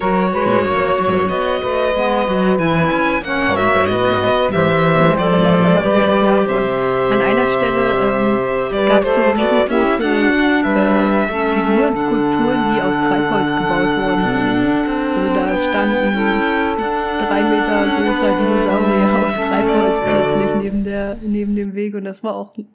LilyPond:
<<
  \new Staff \with { instrumentName = "violin" } { \time 4/4 \tempo 4 = 93 cis''2 dis''2 | gis''4 fis''8 e''8 dis''4 e''4 | d''2 e''2~ | e''4. d''8 c''8 d''8 e''8 fis''8~ |
fis''8 e''2 fis''4.~ | fis''1 | g''2 fis''2~ | fis''4 e''4. d''4. | }
  \new Staff \with { instrumentName = "saxophone" } { \time 4/4 ais'8 b'8 cis''4. b'4.~ | b'4 cis''4 b'4 c''4~ | c''4 b'4 c''2~ | c''4. b'8 a'4 g'8 fis'8~ |
fis'8 b'4 a'2~ a'8~ | a'1 | b'4 a'2. | b'2 a'2 | }
  \new Staff \with { instrumentName = "clarinet" } { \time 4/4 fis'2. b8 fis'8 | e'4 cis'8 fis'4. g'4 | a'4 g'2.~ | g'2~ g'8 fis'8 e'8 d'8~ |
d'4. cis'4 d'4.~ | d'1~ | d'4 e'4 d'2~ | d'2 cis'4 fis'4 | }
  \new Staff \with { instrumentName = "cello" } { \time 4/4 fis8 gis8 ais8 fis8 b8 a8 gis8 fis8 | e8 cis'8 ais4 b4 e4 | f4 g4 c2~ | c4. g8 a8 b8 cis'8 d'8~ |
d'8 g4 a4 d4.~ | d2 d'4 c'4 | b4 cis'4 d'4. cis'8 | b8 a8 g4 a4 d4 | }
>>